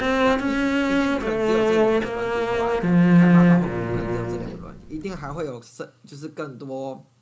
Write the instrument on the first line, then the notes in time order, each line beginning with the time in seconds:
cello
0.00 C4
0.39 C#4
1.21 A3
2.03 A#3
2.82 F3
3.64 A#2